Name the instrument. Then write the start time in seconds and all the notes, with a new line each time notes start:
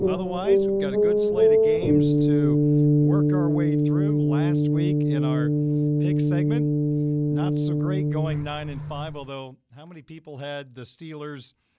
tuba
0.00 F#3
0.44 G3
0.91 G#3
1.35 A3
1.84 D3